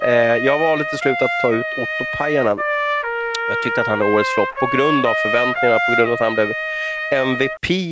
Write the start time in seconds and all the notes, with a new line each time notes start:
0.00 D#5
1.00 F5
1.50 D#5
2.57 D5
3.03 A#4
4.01 C5
4.56 C#5
5.04 D#5
5.55 F5
6.05 D#5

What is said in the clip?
Eh, jag valde till slut att ta ut Otto Pajanen. Jag tyckte att han är årets flopp på grund av förväntningarna, på grund av att han blev MVP